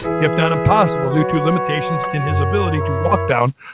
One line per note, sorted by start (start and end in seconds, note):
0.00 1.12 E3
0.00 1.09 G#4
0.00 2.22 B4
0.00 1.13 E5
1.09 2.76 F#4
1.09 3.30 C#5
1.16 2.25 F#3
2.24 3.30 F#2
2.24 3.30 A#4
2.78 3.30 E4